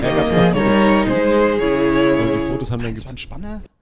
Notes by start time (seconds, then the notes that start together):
0.00 D#3 A#3 G4 D#5
0.30 F3 G#4
0.53 G3 D#4 A#4 C#5
1.07 G#3 G#4 C5
1.58 C#3 E4 C#5